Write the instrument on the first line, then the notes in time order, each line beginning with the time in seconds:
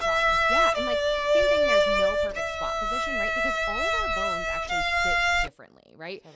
violin
0.00 E5
0.74 D5
2.35 E5
4.68 F5